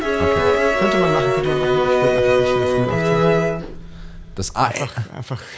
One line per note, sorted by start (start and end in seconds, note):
0.00 0.36 C#4
0.00 0.73 G#4
0.00 1.44 C#5
0.00 1.43 E5
0.36 0.54 B3
0.56 0.73 C#4
0.73 1.45 A#3
0.73 2.87 F#4
1.44 2.17 B3
1.44 3.58 B4
1.44 2.87 D#5
2.17 2.88 B2
2.87 3.61 E3
2.87 3.58 G#4
2.87 3.61 E5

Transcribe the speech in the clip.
Okay. Könnte man machen, könnte man machen. Ich würde einfach nicht in der Früh aufzeichnen. Das Einfach, einfach